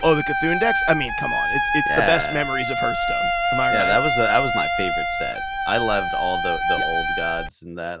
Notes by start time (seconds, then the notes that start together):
0.00 G5
1.07 G#5
2.13 F5
5.34 G5